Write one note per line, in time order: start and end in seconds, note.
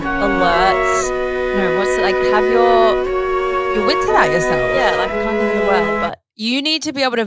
0.00 1.00 A#3
0.00 0.50 C#4
0.00 1.02 C#5
0.00 0.52 F#5
0.50 5.08 F#4
0.50 1.01 E5
1.00 3.03 B3
1.00 3.05 B4
1.00 3.05 D#5
3.05 4.07 A#3
3.05 4.07 C#5
4.07 4.58 B3
4.07 6.10 B4
4.07 5.07 D#5
4.58 5.09 A#3
5.07 6.10 G#3
5.07 6.10 G#4
5.07 6.08 E5